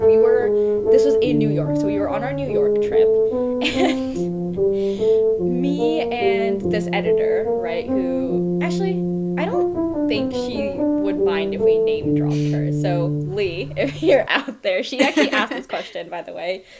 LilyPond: \new Staff \with { instrumentName = "tuba" } { \time 4/4 \tempo 4 = 145 a4 gis4 a4 d4 | d'4 cis'4 gis4 a4 | b4 c'4 f4 g4 | a4 f4 ais4 g4 |
f4 a4 ais4 c'4 | f2. f'8 e'8 | d'8 c'8 b8 cis'8 d'4 g4 | a4 d2. | }